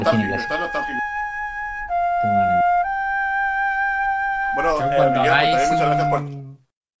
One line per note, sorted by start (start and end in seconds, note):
0.00 1.89 G#5
1.89 2.83 F5
2.83 4.73 G5
4.77 6.18 F5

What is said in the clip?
de cine clásico. Tengo ganas de... Bueno, eh, cuando hagáis muchas gracias por...